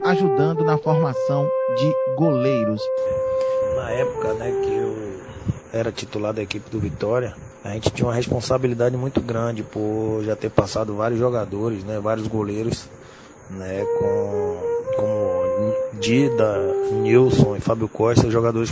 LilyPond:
\new Staff \with { instrumentName = "horn" } { \time 4/4 \tempo 4 = 109 g'4 a'8 b'8 c''2 | d''4 c''2 b'8 a'8 | g'4 c''2.~ | c''1~ |
c''1~ | c''1~ | c''4 ais'4 gis'8 ais'8 c''4~ | c''4 ais'4 g'2 | }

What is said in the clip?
ajudando na formação de goleiros. Na época né, que eu era titular da equipe do Vitória, a gente tinha uma responsabilidade muito grande por já ter passado vários jogadores, né, vários goleiros, né, com como Dida, Nilson e Fábio Costa, jogadores